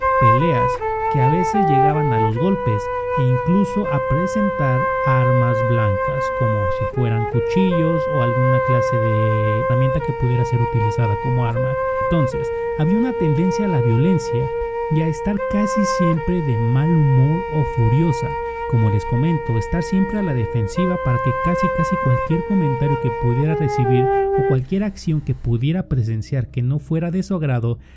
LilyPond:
\new Staff \with { instrumentName = "flute" } { \time 4/4 \tempo 4 = 78 c''8 b'8 a'4 g'8 a'8 b'4~ | b'4 c''2.~ | c''4 gis'8 ais'8 c''2~ | c''4 ais'2 c''4 |
ais'1 | c''4 ais'2.~ | ais'2. c''4~ | c''4 ais'4. gis'8 g'4 | }